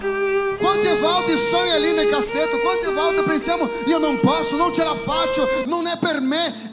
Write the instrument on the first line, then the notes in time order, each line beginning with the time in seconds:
violin
0.01 G4
0.58 G#4
1.14 A#4
1.71 G#4
2.27 A#4
2.84 G4
3.41 A#4
5.10 C5